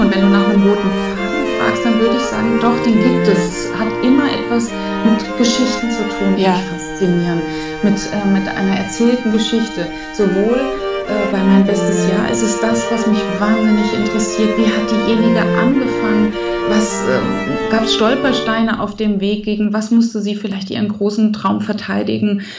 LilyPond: <<
  \new Staff \with { instrumentName = "violin" } { \time 4/4 \tempo 4 = 103 d''4 dis''4 f''8 dis''8 d''4 | c''2 ais'2 | dis''4 f''2 g''4~ | g''1~ |
g''2. f''8 dis''8 | d''8 dis''8 d''4. dis''8 f''4~ | f''8 dis''8 d''4 c''4 ais'4 | d''4 e''2 d''4 | }
  \new Staff \with { instrumentName = "violin" } { \time 4/4 ais'2 c''4. ais'8~ | ais'4 a'4 f'2 | ais'4 c''4 ais'2~ | ais'1~ |
ais'2 dis''8 d''8 c''8 ais'8 | a'4 ais'2 c''8 ais'8 | c''4. ais'4 a'8 f'4 | ais'2 a'8 g'8 fis'4 | }
  \new Staff \with { instrumentName = "viola" } { \time 4/4 f'4 g'4 f'4. g'16 gis'16 | g'4 f'8 dis'8 d'2 | dis'2 d'4 dis'4~ | dis'1~ |
dis'4. f'8 g'4 c'4 | f'2 g'4 f'4~ | f'2. d'4 | f'4 g'8 d'8 cis'4 a4 | }
  \new Staff \with { instrumentName = "cello" } { \time 4/4 ais4 g4 a4 ais4 | dis4 f4 ais,2 | g4 gis4 ais4 dis4~ | dis1 |
dis'4. d'8 c'8 ais8 a8 g8 | f4 ais4 a8 g8 a4~ | a4 ais4 f4 ais,4 | ais8 a8 g4 a4 d4 | }
>>